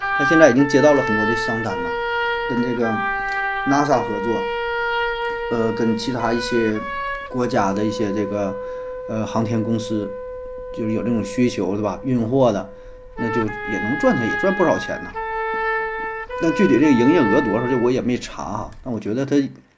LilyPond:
\new Staff \with { instrumentName = "oboe" } { \time 4/4 \tempo 4 = 107 g'4 a'2 ais'4~ | ais'4 g'2 ais'4~ | ais'2. b'4 | cis''4 b'2.~ |
b'1~ | b'2.~ b'8 a'8 | gis'2. a'4~ | a'4 b'4 a'2 | }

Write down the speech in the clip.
但现在已经接到了很多的商单呐，跟这个。NASA 合作，呃，跟其他一些国家的一些这个呃航天公司，就是有这种需求，对吧？运货的，那就也能赚钱，也赚不少钱呢。但具体这个营业额多少，这我也没查哈。但我觉得它